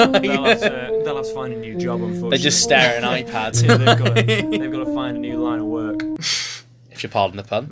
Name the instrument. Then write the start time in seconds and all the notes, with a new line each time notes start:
tuba
0.00 C4
0.42 A#3
0.86 A3
1.73 F3
2.61 A#3
3.53 A#2
4.38 D#4
4.83 D4
5.28 D#4